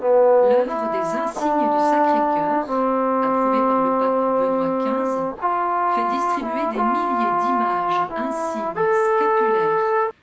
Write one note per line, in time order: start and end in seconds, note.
0.00 0.66 B3
0.66 1.34 E4
1.39 2.66 D4
2.66 5.36 C4
5.41 6.41 F4
6.41 6.75 E4
6.76 8.09 F4
8.09 8.75 E4
8.75 10.10 A4